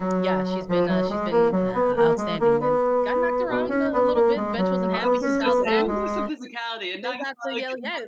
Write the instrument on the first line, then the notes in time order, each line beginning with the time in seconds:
bassoon
0.00 F#3
0.68 F3
0.88 F#3
1.09 G#3
1.30 A#3
1.51 F#3
1.73 B3
1.96 A#3
2.16 G#3
2.39 A#3
2.60 B3
3.48 B2
3.68 C#4
3.92 B3
4.14 A#3
4.35 G#3
4.56 F#3
5.02 B3
5.21 C#4
5.42 B3
5.64 A3
5.86 G#3